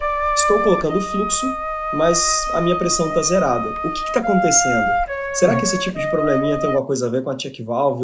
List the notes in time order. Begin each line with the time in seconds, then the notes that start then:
0.00 D5
0.87 D#5
4.22 F5
5.07 C#5
5.94 D#5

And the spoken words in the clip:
Estou colocando fluxo mas a minha pressão está zerada. O que está acontecendo? Será que esse tipo de probleminha tem alguma coisa a ver com a check valve